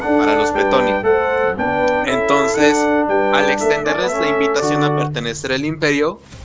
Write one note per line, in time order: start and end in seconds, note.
0.00 1.03 D4
0.00 0.53 D4
0.00 0.53 A4
0.00 0.51 F#5
0.53 1.02 G3
0.53 1.04 B4
0.53 1.04 G5
1.02 1.53 A3
1.02 1.53 A4
1.02 1.56 C5
1.02 1.55 F#5
1.56 2.02 B3
1.56 2.07 D4
1.56 2.06 B4
1.56 2.06 G5
2.02 2.53 C#4
2.02 2.58 E4
2.02 3.07 A4
2.02 2.54 E5
2.54 3.07 D4
2.54 3.84 D4
2.54 3.04 F#5
3.07 3.58 G3
3.07 3.58 B4
3.07 3.58 G5
3.58 4.60 A3
3.58 5.10 A4
3.58 3.84 E5
3.84 3.97 C#4
3.84 4.07 D5
3.98 4.11 B3
4.07 4.61 C#4
4.07 4.57 E5
4.57 5.11 D3
4.57 5.12 F#4
4.57 5.08 D5